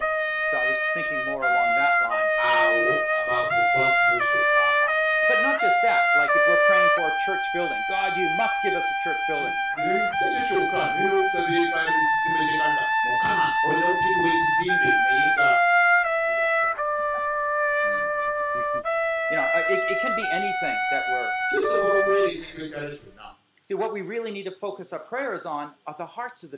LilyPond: \new Staff \with { instrumentName = "trumpet" } { \time 4/4 \tempo 4 = 86 dis''2 f''4 dis''4~ | dis''4 f''4 d''4 dis''4 | f''4 d''4 g''2~ | g''2 f''8 g''4.~ |
g''4 a''2.~ | a''4 g''4 f''4 e''4 | d''2. e''4~ | e''4 fis''2 d''4 | }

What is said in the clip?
So I was thinking more along that line. But not just that. Like if we're praying for a church building, God, you must give us a church building. yaka You know, uh, it, it can be anything that we're. See, what we really need to focus our prayers on are the hearts of the